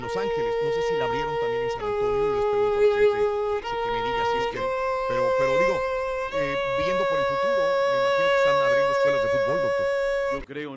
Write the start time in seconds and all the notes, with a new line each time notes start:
0.00 A#4
1.80 G#4
3.62 A#4
4.55 C5
6.31 C#5